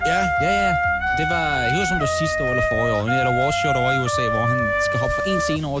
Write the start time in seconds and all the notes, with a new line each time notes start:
0.00 F5
1.00 F#5
2.00 D#5
3.06 F5
4.05 D5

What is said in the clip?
Ja. Ja, ja. Det var, jeg husker, som det var sidste år eller forrige år. Er der Wall Shot over i USA, hvor han skal hoppe fra en scene over